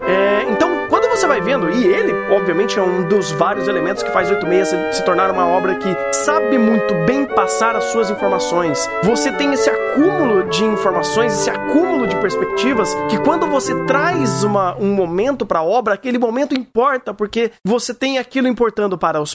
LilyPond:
<<
  \new Staff \with { instrumentName = "trumpet" } { \time 4/4 \tempo 4 = 132 c''4 d''4 e''4 d''4~ | d''2.~ d''8. dis''16~ | dis''8. f''4 g''2 gis''16~ | gis''8. e''4 dis''2~ dis''16 |
fis''2 g''8 fis''8 e''4 | fis''4 e''4 d''4 cis''4 | d''4 b'4 e''4 c''4~ | c''4 b'4 c''4 a'4 | }
  \new Staff \with { instrumentName = "horn" } { \time 4/4 g'2 c''2 | b'2.~ b'8. c''16~ | c''8. d''4 dis''2~ dis''16~ | dis''8. cis''4 c''2~ c''16 |
cis''2 b'4. a'8~ | a'8 d''8 cis''4 a'2~ | a'4. g'4. fis'8 g'8 | a'4. g'2~ g'8 | }
  \new Staff \with { instrumentName = "trombone" } { \time 4/4 e'4 d'4 a'2 | g'1~ | g'8. gis'4 ais'2 gis'16~ | gis'1 |
fis'4. e'8 d'4 e'4 | d'8 a'4 g'8 fis'4 e'4 | d'2 e'8 d'8 c'8 e'8 | d'2 c'8 d'8 e'4 | }
  \new Staff \with { instrumentName = "tuba" } { \time 4/4 c'4 b4 a8 g8 f4 | g2.~ g8. c'16~ | c'8. ais8 gis8 dis'4 cis'4 c'16~ | c'8. cis'4 gis2~ gis16 |
a4 ais4 b4 cis'4 | d'8 fis8 a4 d8 fis8 a8 g8 | fis8 d8 g8 d'8 c'8 b8 a8 g8 | fis8 d8 g8 fis8 e4 c4 | }
>>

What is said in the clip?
É, então, quando você vai vendo, e ele, obviamente, é um dos vários elementos que faz 86 se, se tornar uma obra que sabe muito bem passar as suas informações. Você tem esse acúmulo de informações, esse acúmulo de perspectivas, que quando você traz uma, um momento para a obra, aquele momento importa, porque você tem aquilo importando para os